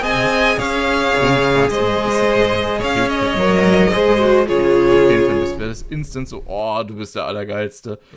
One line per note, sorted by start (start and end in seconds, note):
0.00 0.57 C4
0.00 3.33 G#4
0.00 0.58 D#5
0.00 0.58 G#5
0.57 1.13 C#4
0.57 1.69 C#5
0.57 1.70 F5
1.15 1.69 C#3
1.69 2.80 G#3
1.69 2.79 C5
1.69 2.81 D#5
2.79 3.36 C#4
2.79 3.90 C#5
2.79 3.08 F5
3.08 4.47 D#5
3.36 3.92 F#3
3.36 3.91 A#4
3.91 4.48 G#3
3.91 4.18 G#4
3.91 4.47 C5
4.18 4.46 F#4
4.46 5.60 C#3
4.46 5.58 F4
4.46 5.58 G#4
4.46 5.59 C#5